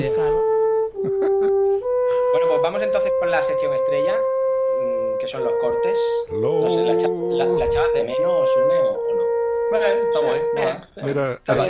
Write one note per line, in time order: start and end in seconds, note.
0.00 0.90 A4
0.94 1.81 G4
1.81 2.71 B4
2.72 5.36 C5
5.36 6.25 A#4
6.28 7.18 A4
7.18 8.08 A#4
8.08 8.94 C5
8.94 10.73 A#4